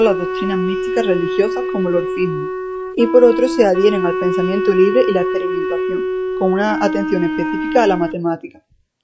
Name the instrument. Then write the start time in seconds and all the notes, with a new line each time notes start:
clarinet
0.01 F#4
2.96 E4
3.70 F#4
6.64 D#4